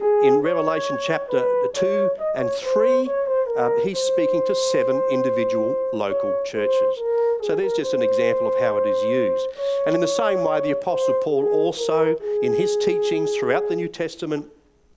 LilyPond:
\new Staff \with { instrumentName = "horn" } { \time 4/4 \tempo 4 = 138 gis'4 cis''2 b'4 | cis''4 dis''8 cis''8 c''4 cis''8 c''8 | ais'4 c''2.~ | c''2 cis''4 c''4 |
ais'4 gis'8 ais'8 c''2~ | c''2 cis''2~ | cis''4 c''4 gis'4 ais'4 | gis'1 | }